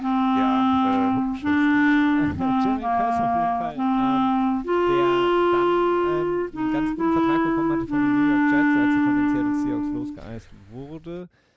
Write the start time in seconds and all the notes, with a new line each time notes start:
0.00 C4
1.41 D4
2.35 C4
2.79 A#3
3.75 C4
4.64 F4
6.52 D#4
6.95 E4
7.87 D4